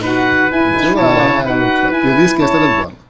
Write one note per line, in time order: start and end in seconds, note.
0.00 0.47 D#4
0.00 0.50 F#4
0.00 0.96 B4
0.00 0.51 F#5
0.50 1.45 E4
0.50 0.75 E4
0.50 0.96 G#5
0.75 0.97 D#4
0.96 1.44 C#4
0.96 1.43 C#5
0.96 1.44 A5
1.44 1.90 D#4
1.44 1.93 F#4
1.44 2.39 B4
1.44 1.92 F#5
1.90 2.37 E4
1.90 2.85 E4
1.90 2.39 G#5
2.39 2.85 C#4
2.39 2.85 C#5
2.39 2.85 A5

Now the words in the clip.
ele Muito lá. bem, muito bem. Eu disse que esta era de Borla.